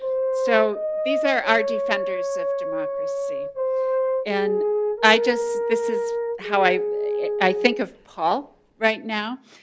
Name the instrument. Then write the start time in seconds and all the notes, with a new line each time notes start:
horn
0.00 C5
0.73 D#5
1.41 C#5
3.55 C5
4.26 G#4
4.97 A#4
6.41 G#4